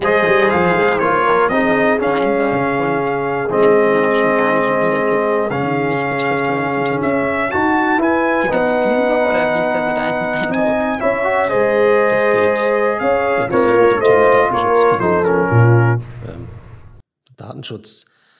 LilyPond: <<
  \new Staff \with { instrumentName = "trumpet" } { \time 4/4 \tempo 4 = 120 dis''4 f''4 cis''4 dis''4 | f''2. dis''4~ | dis''2. f''4~ | f''2 e''4 a''4 |
gis''4 fis''2.~ | fis''4 gis''4 e''4 dis''4~ | dis''2 f''4 cis''4 | dis''4 cis''4 c''8 ais'4. | }
  \new Staff \with { instrumentName = "horn" } { \time 4/4 c''2~ c''8 ais'8 gis'4~ | gis'1~ | gis'1~ | gis'2. fis'4 |
b'1~ | b'4 dis''4 cis''4 c''4~ | c''2 cis''4 f'4 | c''4 ais'4 a'4 f'4 | }
  \new Staff \with { instrumentName = "trombone" } { \time 4/4 gis'2 f'4 dis'4 | cis'2. c'4~ | c'2. cis'4~ | cis'2. fis'4 |
e'4 dis'2.~ | dis'2 e'8 fis'8 gis'4~ | gis'2. ais'4 | f'2 dis'8 cis'4. | }
  \new Staff \with { instrumentName = "tuba" } { \time 4/4 gis8 g8 f8 gis8 ais4 c'4 | cis'4 cis2 gis4~ | gis2. cis4~ | cis2 cis'4 dis'4 |
e'4 b2.~ | b4 c'4 cis'4 gis4~ | gis2 cis'4 c'8 ais8 | a4 ais4 f4 ais,4 | }
>>